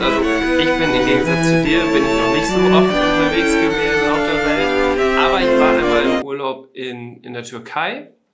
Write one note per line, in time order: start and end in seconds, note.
0.00 0.21 G#3
0.00 0.84 E4
0.00 0.21 B4
0.00 0.22 E5
0.21 0.41 A3
0.21 0.41 C#5
0.21 1.25 F#5
0.41 0.84 B3
0.41 1.65 B4
0.84 1.23 B2
0.84 1.26 D#4
1.23 1.65 E3
1.23 2.50 E4
1.23 1.65 G#5
1.65 2.48 A3
1.65 2.48 C#5
1.65 2.89 A5
2.48 2.89 F#3
2.48 2.92 F#4
2.48 3.29 D5
2.90 3.33 B3
2.90 3.32 D4
2.90 3.69 G5
3.29 3.74 C#4
3.29 3.74 E4
3.29 4.53 A4
3.69 4.99 D4
3.69 4.56 D4
3.69 4.11 F#5
4.13 4.96 F5
4.55 4.97 B3
4.55 5.38 G4
4.97 5.39 C4
4.97 5.80 C4
4.97 5.39 E5
5.39 5.80 A3
5.39 6.22 F4
5.39 5.80 C5
5.80 6.21 A#3
5.80 6.00 A#3
5.80 6.03 D5
6.00 6.21 C4
6.00 6.22 D#5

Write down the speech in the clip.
Also ich bin im Gegensatz zu dir, bin ich noch nicht so oft unterwegs gewesen auf der Welt. Aber ich war einmal im Urlaub in, in der Türkei